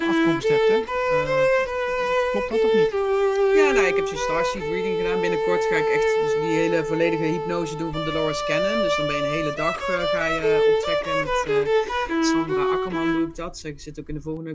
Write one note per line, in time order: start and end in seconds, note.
0.00 0.42 E4
0.42 0.84 A4
0.87 1.25 B4
1.25 1.66 C5
1.66 2.49 B4
2.51 2.91 A4
2.91 4.15 G4
4.15 4.56 B4
4.59 7.93 A4
7.93 9.56 D5
9.56 9.77 E5
9.80 9.99 C#5
9.99 10.20 D5
10.20 10.41 E5
10.42 10.83 A4
10.83 11.04 D5
11.05 11.25 C#5
11.25 11.46 B4
11.47 11.65 G#4
11.65 11.86 A4
11.88 12.09 B4
12.09 12.48 E4
12.48 12.90 F#4
12.91 13.33 E4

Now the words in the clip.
afkomst hebt, hè? Eh, v- klopt dat of niet? Ja, nou, ik heb zo'n Starseed reading gedaan. Binnenkort ga ik echt die hele volledige hypnose doen van Dolores Cannon. Dus dan ben je een hele dag eh, ga je optrekken met eh, Sandra Akkerman doe ik dat. Zij zit ook in de volgende